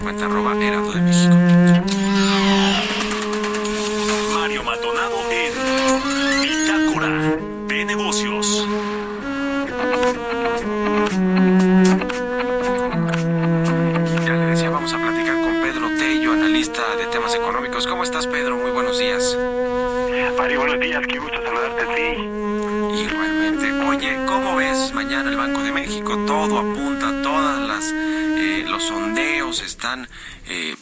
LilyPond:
\new Staff \with { instrumentName = "cello" } { \time 4/4 \tempo 4 = 65 gis4 f4 g4 gis4~ | gis4 ais4 c'8 cis'8 dis'8 dis8 | gis2 cis'8 b8 ais8 gis8 | fis4 b4 e2 |
e'4 dis'4 ais4 b4~ | b2. ais4 | gis4 dis'8 cis'8 c'4 cis'4 | gis4 cis'4 dis'4 e'4 | }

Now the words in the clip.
cuenta arroba Heraldo de México. Mario Maldonado en Bitácora de Negocios. Decía, vamos a platicar con Pedro Tello, analista de temas económicos. ¿Cómo estás, Pedro? Muy buenos días. Mario, buenos días, qué gusto saludarte a ti. Igualmente. Oye, ¿cómo ves mañana el Banco de México? Todo apunta, todas las eh, los sondeos están eh,